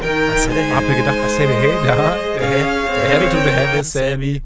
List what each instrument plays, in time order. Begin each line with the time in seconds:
0.00 cello D#3, viola D#4, violin A#4 G5
0.48 cello G#3, violin C5 G#5
1.44 viola G#4, violin D#5
2.38 cello C#4, violin C#5 F5
2.87 cello C4
3.34 viola A#4, violin G5
3.60 cello A#3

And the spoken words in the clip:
I said he. hab mir gedacht, I said hey, da, der he, der heaven to the heavens, Sammy,